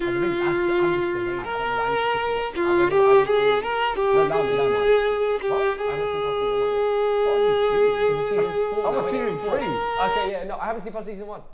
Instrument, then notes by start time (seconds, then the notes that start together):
violin
0.00 F4
1.44 A#4
2.56 F4
2.90 G4
3.26 G#4
3.62 A#4
3.95 G4
4.31 G#4
5.41 G4
5.78 G#4
9.59 A#4